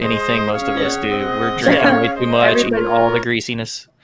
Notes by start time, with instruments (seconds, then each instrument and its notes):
0.00 bassoon G#3, clarinet G#4, oboe C5, flute D#5
0.51 bassoon C#4, oboe C#5, flute F5
0.82 flute F#5
1.08 bassoon C4, oboe D#5
1.63 bassoon C#4, oboe C#5, flute F5
2.14 bassoon G#3, oboe C5, flute D#5
2.42 clarinet F#4
2.71 bassoon A#3, clarinet F4, oboe A#4, flute C#5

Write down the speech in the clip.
anything most of yeah. us do. We're drinking way too much, Everybody, eating all the greasiness.